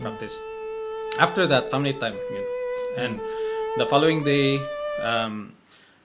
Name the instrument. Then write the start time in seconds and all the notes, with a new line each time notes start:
violin
0.00 A4
2.11 B4
3.16 A4
4.21 D5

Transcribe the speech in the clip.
practice. After that, family time. Yun. And the following day, um,